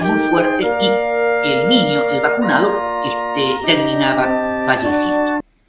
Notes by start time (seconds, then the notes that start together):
0.00 D#4 G4 A#4 G5
0.30 G#4 C5
0.59 A#3 A#4 D5 F5
2.41 F4 A#5
3.62 D#4 G4 D#5
3.90 D4
4.22 C4 A5
4.81 D4 F#4 D5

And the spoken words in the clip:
muy fuerte y el niño, el vacunado, este, terminaba falleciendo.